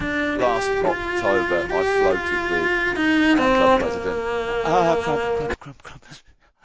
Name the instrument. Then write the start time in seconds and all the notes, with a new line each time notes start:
cello
0.00 D4
0.42 G4
0.87 F4
1.70 G4
2.11 F4
2.96 D#4
3.38 C4
3.80 A#3